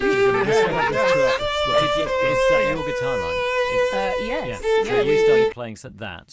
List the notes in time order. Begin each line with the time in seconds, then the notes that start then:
0.00 G4
0.46 A4
0.70 A#4
0.92 C5
1.38 D5
2.06 C5
2.75 B4
4.62 A4
4.88 G#4
5.05 A4